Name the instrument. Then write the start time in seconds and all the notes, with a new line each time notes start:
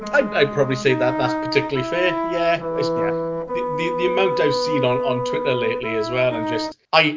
bassoon
0.00 G#3
0.86 D#4
1.73 E4
2.58 E3
3.46 B3
5.81 E4
6.30 D#4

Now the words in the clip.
I'd, I'd probably say that that's particularly fair. Yeah. Yeah. The, the, the amount I've seen on, on Twitter lately as well, and just I,